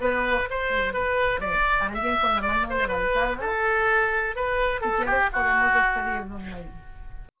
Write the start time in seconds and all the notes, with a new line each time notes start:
0.00 B4
0.49 C5
0.93 B4
1.40 D5
1.94 E5
2.41 D5
2.69 C5
2.88 B4
3.40 A4
4.35 B4
4.80 A4
5.05 G4
5.32 F#4